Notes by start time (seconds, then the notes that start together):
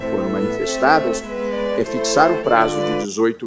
0.00 A2 C4 A4 E5
0.29 B3
0.61 A3 C4
1.22 G#3 B3 B4
1.50 D5
1.82 A3 E4 A4 C5
2.43 D3 F4 D5
2.77 B4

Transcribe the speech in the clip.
foram manifestadas é fixar o prazo de 18